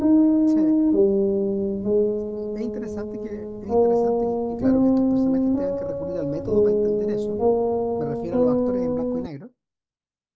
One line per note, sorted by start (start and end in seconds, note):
0.00 0.92 D#4
0.92 1.83 G3
1.83 3.68 G#3
3.68 4.61 A#3
4.62 5.53 C4
5.53 6.46 C#4
6.49 7.39 G#3
7.39 8.31 A#3
8.32 9.24 B3